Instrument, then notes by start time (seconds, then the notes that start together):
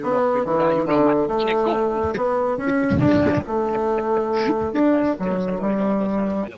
bassoon
0.03 B3
0.45 E3
0.85 D3
1.28 A3
2.16 B3
2.57 C#4
2.99 D4
3.47 A3
4.72 D4
5.19 F#3
5.60 G3